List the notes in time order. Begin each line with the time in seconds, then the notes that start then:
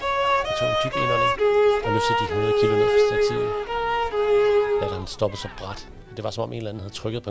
0.00 C#5
0.44 D#5
0.92 C#5
1.38 G#4
1.83 A#4
2.28 G#4
3.66 A#4
4.11 G#4